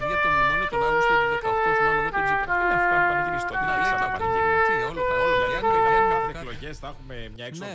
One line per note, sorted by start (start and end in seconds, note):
0.00 0.71 D5
0.72 1.42 A#4
1.42 2.12 A4
2.12 2.46 G4
2.46 3.52 F4
3.52 4.19 F#4
4.19 4.90 A4
4.96 5.61 B4
5.61 6.32 A4